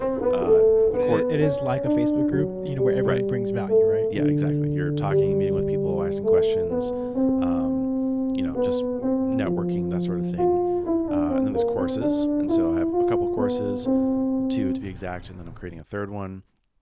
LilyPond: \new Staff \with { instrumentName = "tuba" } { \time 4/4 \tempo 4 = 130 c'8 b8 a4 b4 cis'4 | d'4 fis4 g2 | a4 d2 g4~ | g4. a4 b4 c'8~ |
c'2~ c'8 b4 c'8~ | c'8 f2 f'4 e'8 | d'8 c'8 ais8 c'8 d'4 e'4 | f'4 b4 c'2 | }